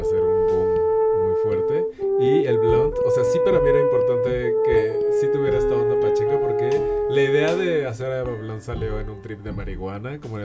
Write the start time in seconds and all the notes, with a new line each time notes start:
0.00 A4
1.98 G4
2.45 A4
2.92 B4
4.40 A4
4.89 G#4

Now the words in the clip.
hacer un boom muy fuerte. Y el blunt, o sea, sí para mí era importante que sí tuviera esta onda pacheca porque la idea de hacer a Eva Blunt salió en un trip de marihuana, como en